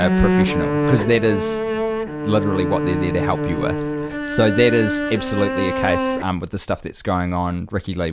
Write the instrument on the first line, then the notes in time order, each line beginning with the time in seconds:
cello
0.00 F#3
0.47 D3
1.03 A3
2.06 D3
4.11 D4
5.16 C4